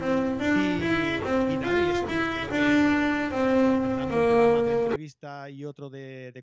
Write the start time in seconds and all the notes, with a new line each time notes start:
0.00 C4
0.39 D4
0.80 E4
1.24 C4
1.63 F4
2.08 E4
2.50 D4
3.31 C4
4.10 A#3